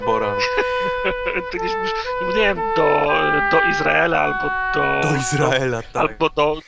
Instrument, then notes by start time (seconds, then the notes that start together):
oboe
0.00 B4
1.55 A4
2.04 B4
2.56 A4
3.06 G4
4.09 F#4